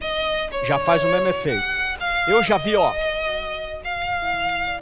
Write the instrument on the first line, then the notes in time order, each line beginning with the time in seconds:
violin
0.01 D#5
0.51 C#5
1.47 F#5
2.00 F5
2.46 D#5
3.84 F5